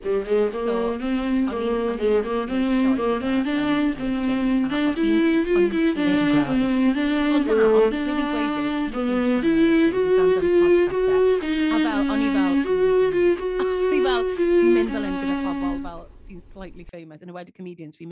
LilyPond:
\new Staff \with { instrumentName = "viola" } { \time 4/4 \tempo 4 = 121 g8 gis8 ais4 c'4 ais4 | gis8 ais8 c'4 ais8 c'8 d'4 | c'4. d'8 e'4 f'8 e'8 | d'4 c'4 d'4 a4 |
d'2 b4 e'4 | fis'4 f'4 fis'4 dis'4 | cis'4. fis'4 f'8 fis'4~ | fis'4 f'4 cis'2 | }